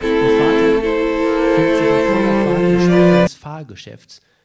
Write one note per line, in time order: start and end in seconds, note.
0.01 1.23 A3
0.01 0.83 C4
0.01 0.80 E4
0.01 0.83 A4
0.80 2.44 E4
0.80 2.85 A4
0.80 2.87 C5
1.23 1.64 A#3
1.64 2.05 A3
2.07 2.48 G3
2.44 3.27 F3
2.44 3.27 F4
2.87 3.27 B4
2.87 3.27 D5